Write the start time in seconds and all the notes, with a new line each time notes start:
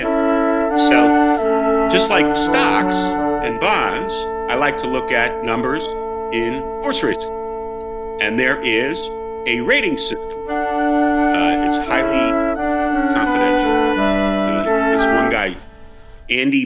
0.00 C#4 E4 A4 E5
0.69 D4 F#5
1.37 A3 C#4 E5
2.07 D3 D4 F#5
2.43 E3
2.78 F#3
3.16 D3
3.47 A3 C#4 E5
10.44 D4 F#5
11.86 C#4 E4 E5
12.55 D4 F#5
12.92 C#4
13.24 B3 B4
13.61 A3
13.95 G3 E5
14.64 A3 C#4 A4
14.97 G4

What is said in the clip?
end. So, just like stocks and bonds, I like to look at numbers in horse racing, and there is a rating system. Uh, it's highly confidential. The, this one guy, Andy